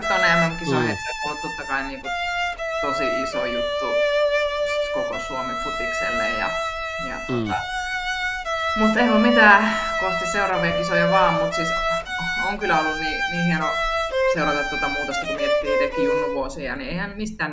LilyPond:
\new Staff \with { instrumentName = "violin" } { \time 4/4 \tempo 4 = 117 e''4 a''2. | f''4 e''4. d''4.~ | d''2 e''2~ | e''2~ e''8 fis''4.~ |
fis''8 e''4 d''4 e''4.~ | e''8 d''2 e''4 fis''8~ | fis''8 g''2 e''4 c''8 | g''4. f''16 dis''16 d''8 c''8 b'4 | }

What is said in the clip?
tuonne MM-kisoihin, mm. että se on ollut totta kai niin kuin tosi iso juttu koko Suomi futikselle ja, ja tuota, mm. Mutta ei voi mitään kohti seuraavia kisoja vaan, mutta siis on kyllä ollut niin, niin hieno seurata tuota muutosta, kun miettii itsekin junnuvuosia, niin eihän mistään